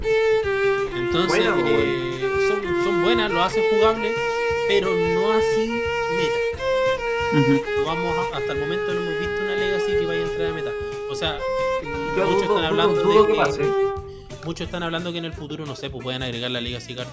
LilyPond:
\new Staff \with { instrumentName = "violin" } { \time 4/4 \tempo 4 = 137 a'4 g'4 f'2~ | f'4 g'4 f'4. ais'8 | a'4 ais'2 a'4~ | a'4 ais'2 c''4 |
ais'4. gis'8 ais'4 gis'4~ | gis'1~ | gis'2 c''4 ais'4~ | ais'4 gis'2 g'4 | }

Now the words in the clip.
Entonces, Buena, po, eh, son, son buenas, lo hacen jugable, pero no así meta. Ujú. Vamos a- hasta el momento no hemos visto una Legacy que vaya a entrar a meta. O sea, Yo muchos dudo, están hablando dudo, dudo de que que, pase. muchos están hablando que en el futuro no sé, pues pueden agregar la Legacy Card